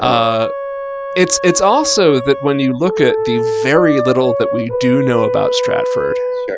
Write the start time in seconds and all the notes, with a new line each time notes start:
0.00 C#5
2.83 A4
3.72 D5
4.20 C#5
4.69 B4